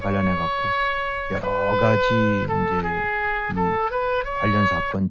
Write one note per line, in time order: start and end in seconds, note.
0.00 1.41 C#5
1.42 2.48 B4
2.48 2.83 A4
2.83 3.53 G#4
3.56 3.90 A4
3.90 4.24 B4
4.24 4.95 C#5